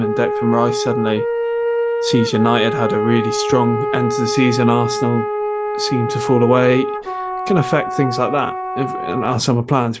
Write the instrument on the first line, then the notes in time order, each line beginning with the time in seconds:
trombone
0.00 G#4
1.15 A#4
2.31 G#4
7.04 F#4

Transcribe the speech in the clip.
and Declan Rice suddenly sees United had a really strong end to the season, Arsenal seem to fall away, can affect things like that in our summer plans.